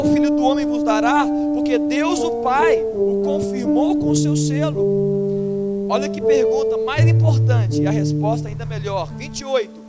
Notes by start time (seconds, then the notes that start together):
0.00 D4
2.18 A#3
2.57 A3
2.93 G3
3.64 D4
4.01 D3
4.73 G3
6.20 A3
6.96 A2
7.68 D3